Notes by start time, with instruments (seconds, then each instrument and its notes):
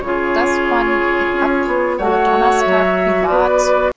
0.00 bassoon C#3, clarinet F4, flute C#5
0.07 oboe G#4
1.33 bassoon C#4
1.67 bassoon B3
1.97 bassoon A3, clarinet F#4, oboe C#5, flute F#5
2.60 bassoon F#3, flute E5
3.27 bassoon B3, oboe B4, flute D5